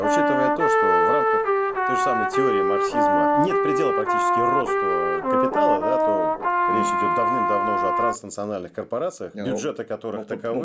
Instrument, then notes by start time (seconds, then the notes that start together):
trombone
0.02 D4
0.59 A4
1.45 G4
1.74 F#4
2.32 G4
2.91 D4
3.49 G4
4.06 F4
4.66 G4
5.22 C4
5.53 D4
5.80 D#4
6.43 F4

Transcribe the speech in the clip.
А учитывая то, что в рамках той же самой теории марксизма нет предела практически росту капитала, да, то Речь идет давным-давно уже о транснациональных корпорациях, ну, бюджеты которых ну, таковы.